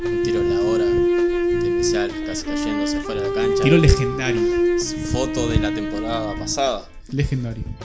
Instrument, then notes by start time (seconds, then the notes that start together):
viola
0.00 F4
2.10 D#4
2.45 D4
3.03 G4
4.24 F4
4.85 D#4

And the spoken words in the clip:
Un tiro a la hora, demencial, casi cayéndose afuera de la cancha. Tiro legendario. Foto de la temporada pasada. Legendario.